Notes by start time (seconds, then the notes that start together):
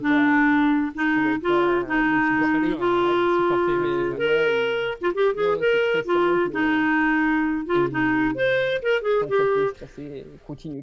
0.00 D4
0.94 D#4
1.41 F4
1.86 D#4
2.77 F4
4.17 A#4
5.01 F4
5.14 G4
5.34 G#4
5.58 A#4
6.05 F4
6.51 D#4
7.65 F4
7.90 D#4
8.35 C5
8.82 A#4
9.01 G#4
9.27 G4